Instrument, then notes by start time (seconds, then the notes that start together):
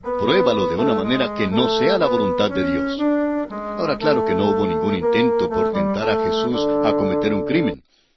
bassoon
0.04 B3
0.77 A3
1.02 G#3
1.50 A3
1.99 B3
2.48 C#4
2.97 D4
3.50 G#3
3.99 A3
5.00 A#3
5.49 A3
5.72 G3
5.99 A3
6.51 D3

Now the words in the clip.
Pruébalo de una manera que no sea la voluntad de Dios. Ahora claro que no hubo ningún intento por tentar a Jesús a cometer un crimen.